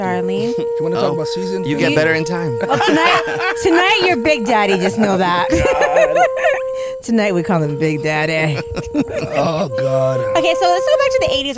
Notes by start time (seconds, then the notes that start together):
0.00 A#4
5.31 C5
7.05 A#4
9.68 C5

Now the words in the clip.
darling. If you want to Oh, talk about season, You then- get better in time. Well, tonight, tonight you're Big Daddy. Just know that. Oh, tonight we call him Big Daddy. Oh God. Okay, so let's go back to the 80s